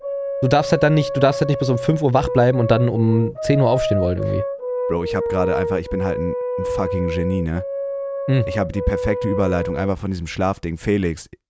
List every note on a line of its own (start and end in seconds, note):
0.00 2.08 C#5
2.11 2.50 B4
2.50 2.91 C#5
2.92 3.34 A#4
3.35 4.16 D#5
4.16 4.58 C#5
4.58 5.00 B4
5.00 5.83 A#4
5.83 7.50 B4
7.52 8.72 C#5
8.72 9.97 B4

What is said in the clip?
Du darfst halt dann nicht, du darfst halt nicht bis um 5 Uhr wach bleiben und dann um 10 Uhr aufstehen wollen irgendwie. Bro, ich habe gerade einfach, ich bin halt ein, ein fucking Genie, ne? Mhm. Ich habe die perfekte Überleitung einfach von diesem Schlafding. Felix,